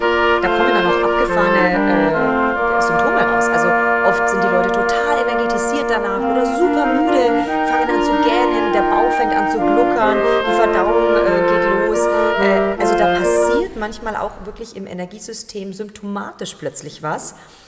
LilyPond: <<
  \new Staff \with { instrumentName = "flute" } { \time 4/4 \tempo 4 = 141 d''4 f''4 d''4 c''4 | ais'4 c''4 d''2~ | d''1~ | d''2~ d''8 f''4.~ |
f''4. g''4 ais''4. | gis''8 g''2 f''4 dis''8~ | dis''8 f''8 dis''8 d''4 c''4. | d''4 e''4 f''4 d''4 | }
  \new Staff \with { instrumentName = "oboe" } { \time 4/4 ais'4 c''4. ais'8 a'4 | g'4 f'2.~ | f'1~ | f'2.~ f'8 ais'8~ |
ais'1~ | ais'2.~ ais'8 c''8~ | c''4. ais'4 a'4. | ais'2 c''4. ais'8 | }
  \new Staff \with { instrumentName = "clarinet" } { \time 4/4 f'2.~ f'8 dis'8 | d'4 c'4 ais2~ | ais1~ | ais2~ ais8 c'4 d'8 |
dis'8 f'8 d'8 dis'4 f'8 dis'8 f'8~ | f'4. dis'4 f'4 g'8~ | g'8 f'2.~ f'8~ | f'4 g'4 f'2 | }
  \new Staff \with { instrumentName = "bassoon" } { \time 4/4 ais4 a4 ais4 f4 | g4 a4 ais2~ | ais1~ | ais1 |
c'8 d'8 ais8 dis'4 d'4.~ | d'8 dis'2 d'4 c'8 | ais8 a4 ais4 f4. | ais8 a8 g4 a8 f8 ais4 | }
>>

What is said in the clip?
da kommen dann auch abgefahrene äh, Symptome raus. Also oft sind die Leute total energetisiert danach oder super müde, fangen an zu gähnen, der Bauch fängt an zu gluckern, die Verdauung äh, geht los. Äh, also da passiert manchmal auch wirklich im Energiesystem symptomatisch plötzlich was.